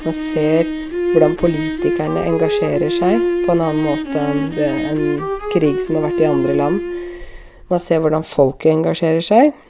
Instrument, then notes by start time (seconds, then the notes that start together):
viola
0.00 D#4
0.91 F4
1.39 D#4
1.78 F4
2.06 G4
2.27 G#4
2.71 F4
3.61 D#4
4.05 C#4
4.51 D#4
4.96 F4
5.18 G4
5.40 G#4
5.64 F#4
5.86 F4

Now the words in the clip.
Man ser hvordan politikerne engasjerer seg på en annen måte enn det, en krig som har vært i andre land. Man ser hvordan folket engasjerer seg.